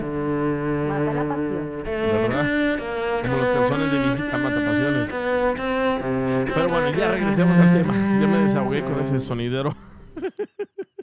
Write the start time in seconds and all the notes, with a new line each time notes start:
0.00 D3
1.85 A3
2.33 D4
2.78 A#3
3.26 B3
3.72 C#4
4.16 D4
5.10 B3
5.57 C4
6.00 C3
6.49 C4
6.69 B3
6.95 A3
7.19 G3
7.37 F3
7.84 G3
8.79 C3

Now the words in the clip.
Mata la pasión. ¿verdad? Como los calzones de viejita mata pasiones. Pero bueno, ya regresemos al tema. Ya me desahogué con ese sonidero.